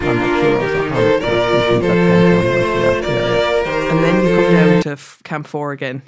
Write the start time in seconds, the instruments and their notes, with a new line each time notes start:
0.00 cello A#3, viola D4, violin F4 A#4
0.59 cello D#3, viola D#4, violin G4
0.92 violin A4 C5
1.19 cello A#2, viola F4, violin A#4 D5
1.80 cello F3, violin A4 C5
2.43 cello A3, violin C5
3.01 cello A#3, violin A#4 D5
3.64 cello D#3, viola G4, violin C5
4.23 cello F3, viola F4, violin A4
4.55 viola D#4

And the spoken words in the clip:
I'm not sure I was on the correct one from that point onwards. Yeah, yeah, yeah. and then you come down to f- Camp 4 again.